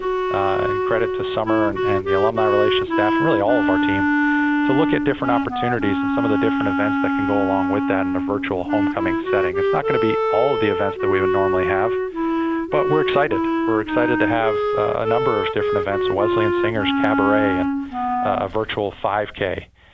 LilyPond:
\new Staff \with { instrumentName = "clarinet" } { \time 4/4 \tempo 4 = 104 fis'2~ fis'8 e'8 fis'8 g'8 | fis'4 e'4 d'2~ | d'4 cis'8 b8 cis'2~ | cis'2. d'8 e'8 |
fis'8 g'8 a'2 fis'4~ | fis'4 e'4 fis'4 e'4 | dis'4 gis'4 a'4 gis'8 fis'8 | f'4 cis'2 b4 | }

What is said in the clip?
uh, and credit to Summer and, and the alumni relations staff, and really all of our team, to look at different opportunities and some of the different events that can go along with that in a virtual homecoming setting. It's not going to be all of the events that we would normally have, but we're excited. We're excited to have uh, a number of different events: Wesleyan Singers Cabaret and uh, a virtual 5K